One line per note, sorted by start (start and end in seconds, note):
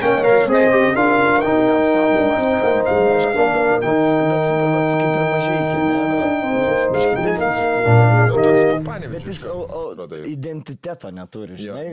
0.00 0.46 A#3
0.00 0.23 C#4
0.00 0.49 C#5
0.00 0.23 G5
0.23 0.47 A#4
0.23 0.47 F5
0.46 0.93 C4
0.46 0.70 G#4
0.46 0.94 C5
0.46 0.95 D#5
0.70 0.94 G4
0.94 1.42 D4
0.94 1.43 F4
0.94 2.37 A#4
0.94 1.41 F5
1.41 2.15 D#4
1.41 3.34 D#4
1.41 2.83 G5
2.16 2.37 D4
2.37 2.60 C4
2.37 3.34 C5
2.63 2.87 A#3
2.85 3.35 G#3
2.85 3.80 F5
3.34 3.83 A#3
3.34 3.82 D4
3.34 6.42 A#4
3.81 5.72 D#3
3.81 7.84 D#4
3.81 6.90 G5
5.72 6.20 D#4
6.21 6.42 D4
6.42 6.66 C4
6.42 7.14 C5
6.67 6.90 A#3
6.91 7.15 G#3
6.91 7.15 F5
7.14 7.37 F3
7.14 7.38 G#4
7.14 7.26 G5
7.26 7.38 G#5
7.37 7.85 A#3
7.37 8.11 A#4
7.37 8.35 F5
7.84 8.33 A#2
7.84 8.29 D4
8.11 8.32 G#4
8.29 8.82 D#3
8.29 8.77 A#3
8.29 8.80 G4
8.36 8.83 D#5